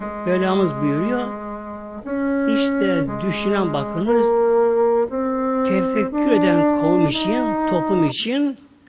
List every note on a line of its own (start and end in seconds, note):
0.00 2.02 G#3
2.04 3.06 C#4
3.06 4.05 G#3
4.05 5.07 A#3
5.09 6.11 C4
6.11 7.12 D4
7.12 8.12 D#4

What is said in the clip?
Mevlamız buyuruyor işte düşünen bakınız tefekkür eden kavim için, toplum için